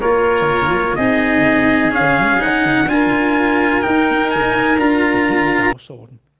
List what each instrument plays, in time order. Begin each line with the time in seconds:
0.00 tuba A#3, cello F4, oboe A#4, trumpet C#5
0.95 tuba C4, cello D#4, oboe G#4, trumpet D#5
1.91 cello C#4, tuba C#4, trumpet F5
2.37 cello D#4, trumpet F#5
2.86 tuba D4, cello F4, trumpet G#5
2.92 oboe A#4
3.81 cello D#4, tuba D#4, trumpet G5
4.30 trumpet G#5
4.77 tuba D4, cello F4, trumpet A#5